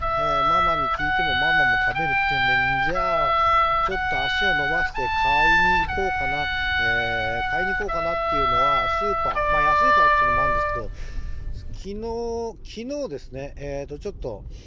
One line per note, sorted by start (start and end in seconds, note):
0.00 0.97 E5
0.97 1.94 F#5
1.94 2.92 G5
2.94 3.90 E5
3.90 4.88 F#5
4.94 5.87 A5
5.87 7.84 F#5
7.87 9.34 E5
9.34 10.82 D5